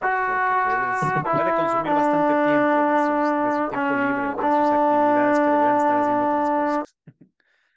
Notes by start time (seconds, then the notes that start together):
0.02 F#4
1.25 E4
1.85 D4
3.74 C#4
4.41 D4